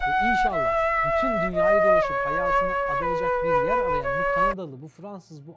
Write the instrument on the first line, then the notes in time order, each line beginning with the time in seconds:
flute
0.00 F#5
0.51 E5
1.52 D#5
2.01 C#5
3.01 B4
4.02 C#5